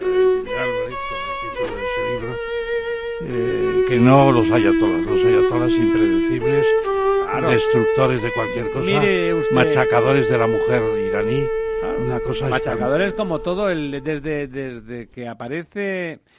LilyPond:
\new Staff \with { instrumentName = "viola" } { \time 4/4 \tempo 4 = 136 fis'4 b'4 cis''4. b'16 ais'16 | b'4 ais'2~ ais'8 fis'8~ | fis'4. e'2 fis'8~ | fis'8 e'2 a'4 g'8~ |
g'8 a'2 b'4 a'8~ | a'1~ | a'1~ | a'1 | }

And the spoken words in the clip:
Galbraith con el título de ese libro, eh, que no los ayatolas. Los ayatolas impredecibles, Claro. destructores de cualquier cosa, usted- machacadores de la mujer iraní. Claro. Una cosa Machacadores como todo, el, desde, desde que aparece